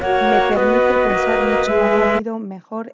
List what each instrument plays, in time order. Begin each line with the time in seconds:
0.00 cello A#3, saxophone F#4, clarinet C#5, flute F#5
0.53 cello B3, clarinet B4, flute D#5
1.12 cello A#3
1.66 cello G#3, saxophone G#4, flute E5